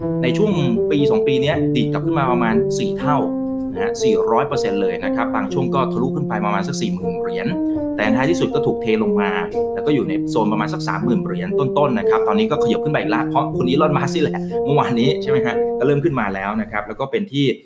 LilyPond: \new Staff \with { instrumentName = "tuba" } { \time 4/4 \tempo 4 = 120 e4 f8 g8 a4 d4 | e8 f8 g4 c'4. ais8 | a4 ais4 c'4 f4~ | f2 ais4 dis'8 d'8 |
c'4 ais4 gis4 ais4 | dis2 f4 g4 | a4 ais4 dis4 f4~ | f4 ais4 g8 a8 ais4 | }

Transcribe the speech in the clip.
ในช่วง ปี 2 ปีนี้ดีดกลับขึ้นมาประมาณ 4 เท่า นะฮะ 400%เลยนะครับบางช่วงก็ทะลุขึ้นไปประมาณสัก 40,000 เหรียญ แต่ท้ายที่สุดก็ถูกเทลงมา แล้วก็อยู่ในโซนประมาณสัก 30,000เหรียญต้นๆนะครับ ตอนนี้ก็ขยับขึ้นไปอีกแล้วเพราะคุณอีลอนมาสิแหละ เมื่อวานนี้ใช่ไหมฮะ ก็เริ่มขึ้นมาแล้วนะครับ แล้วก็เป็นที่